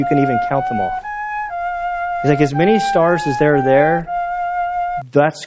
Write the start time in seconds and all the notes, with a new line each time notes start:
0.00 F5
0.50 F#5
1.02 G#5
1.49 F5
2.53 G5
2.99 G#5
3.51 G5
4.06 F5